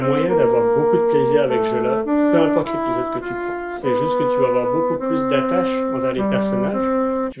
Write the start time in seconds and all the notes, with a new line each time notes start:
0.00 C4
0.28 A#3
1.47 A3
2.05 D4
2.64 E4
3.21 F4
3.83 B3
4.98 C4
6.16 G3
6.72 C4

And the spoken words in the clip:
moyen d'avoir beaucoup de plaisir avec ce jeu-là, peu importe l'épisode que tu prends. C'est juste que tu vas avoir beaucoup plus d'attache envers les personnages. Tu